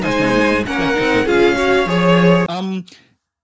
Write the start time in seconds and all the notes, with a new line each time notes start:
0.00 G#3 D#4 C5 G#5
0.66 A#3 C#4 A#4 F#5
0.94 C4 D#4
1.25 C#4 F4 G#4 F5
1.55 F#4 C#5
1.85 F3 G#4 C#5